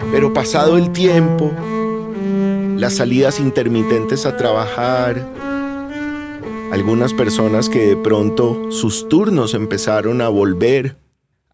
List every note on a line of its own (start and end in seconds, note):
0.00 0.54 A3
0.54 1.07 F3
1.07 1.60 E3
1.60 2.13 A3
2.13 3.20 G3
3.20 3.74 G#3
3.74 4.28 A3
4.28 4.81 B3
4.82 5.35 C4
5.37 5.89 C#4
5.89 6.43 D4
6.44 10.72 A3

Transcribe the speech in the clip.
Pero pasado el tiempo, las salidas intermitentes a trabajar, algunas personas que de pronto sus turnos empezaron a volver